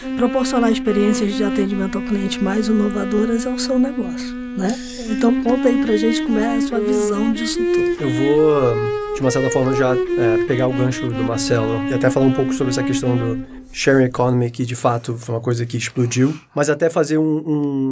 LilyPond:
\new Staff \with { instrumentName = "viola" } { \time 4/4 \tempo 4 = 143 c'2 b4 c'4 | b1~ | b1 | c'4 cis'4 dis'4 cis'4 |
gis4 cis'8 dis'8 f'4 dis'4 | gis'2 ais'4 gis'8 fis'8 | f'4 dis'8 cis'8 dis'8 c'8 cis'4~ | cis'4 c'4 cis'4 c'4 | }